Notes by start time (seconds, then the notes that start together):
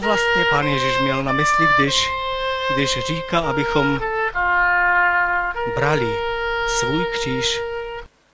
0.01 A#4
0.60 C5
1.27 D5
1.86 C5
3.42 A#4
4.00 A4
4.34 F4
5.54 A#4